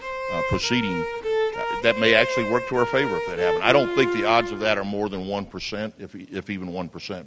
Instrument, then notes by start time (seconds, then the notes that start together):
violin
0.00 C5
0.61 A#4
1.23 A4
1.52 A#4
1.82 C5
2.74 A#4
3.35 A4
3.63 F4